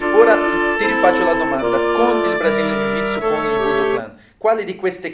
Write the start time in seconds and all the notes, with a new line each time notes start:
0.00 D4 F4 A4 D5
0.79 C4 E4 A4
1.58 A#3 F4 D5
1.98 A3
2.40 G3 A#4 E5
3.20 A3 A4 C#5
3.59 G4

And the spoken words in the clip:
Ora ti rifaccio la domanda, con il Brasile Jiu-Jitsu, con il Budo Clan, quali di queste